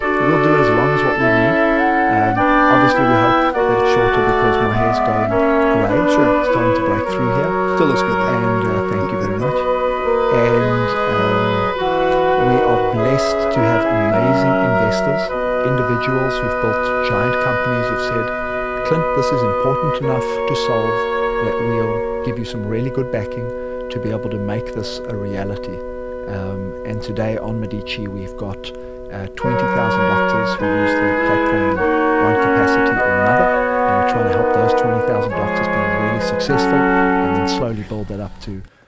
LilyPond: <<
  \new Staff \with { instrumentName = "flute" } { \time 4/4 \tempo 4 = 51 d''4 e''8 fis''8 g''4 fis''4 | e''4 d''8 cis''2~ cis''8 | dis''2 fis''4 e''4~ | e''4 dis''2.~ |
dis''4 cis''2 dis''4~ | dis''1~ | dis''4 cis''4 b'4 cis''4 | dis''8 cis''8 b'4 cis''8. b'16 a'4 | }
  \new Staff \with { instrumentName = "oboe" } { \time 4/4 a'2 d''8 e''8 d''4~ | d''8 cis''8 b'4 ais'2 | b'2.~ b'8 ais'16 gis'16 | ais'4 b'2.~ |
b'4 cis''2 b'4~ | b'1~ | b'4 ais'4 gis'4 fis'4~ | fis'2 gis'4 fis'4 | }
  \new Staff \with { instrumentName = "clarinet" } { \time 4/4 fis'4 e'4 d'8 e'8 fis'4 | b8 cis'8 d'8 e'8 fis'2~ | fis'4 gis'4 fis'4 gis'8 e'8 | cis'8 fis'2.~ fis'8~ |
fis'1~ | fis'1~ | fis'2 dis'8 e'8 dis'8 cis'8 | b2 gis4 cis'4 | }
  \new Staff \with { instrumentName = "bassoon" } { \time 4/4 d'4 cis'4 b4 ais8 a8 | gis8 ais8 b4 fis2 | b8 ais8 gis8 fis8 e8 dis8 cis4 | fis4 b,2. |
b4 ais2 b4~ | b1~ | b4 fis4 gis4 ais4 | b4 dis4 f4 fis4 | }
>>